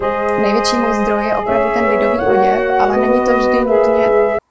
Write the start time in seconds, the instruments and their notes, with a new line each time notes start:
0.00 tuba G#3, saxophone G#4, horn C5, flute D#5
1.45 tuba C#4, horn C#5, flute E5
1.82 tuba B3
2.18 tuba A#3, saxophone F#4, flute F#5
2.91 tuba B3, horn B4, flute D#5
3.65 tuba A#3, saxophone G#4, flute E5
4.01 tuba G#3